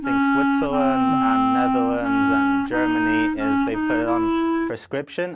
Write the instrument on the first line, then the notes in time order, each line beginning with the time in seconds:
clarinet
0.00 C#4
0.69 C4
2.00 C#4
2.69 D#4
3.36 C#4
3.70 D#4
4.03 E4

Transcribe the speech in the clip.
think Switzerland hmm. and Netherlands hmm. and Germany is they put it on prescription